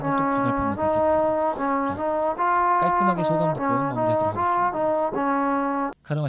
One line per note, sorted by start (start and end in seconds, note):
0.00 0.76 C#4
0.76 1.55 D#4
1.57 1.96 C#4
1.97 2.36 D#4
2.37 3.16 F4
3.16 3.56 D#4
3.56 3.94 C#4
3.94 4.34 D#4
4.35 4.73 F4
4.73 5.12 D#4
5.14 5.93 C#4